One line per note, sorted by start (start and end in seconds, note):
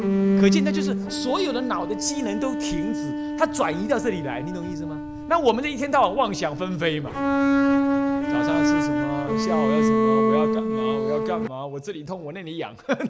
0.00 1.06 G3
1.06 7.06 D4
7.13 8.21 C#4
8.21 9.27 D4
9.27 11.45 A3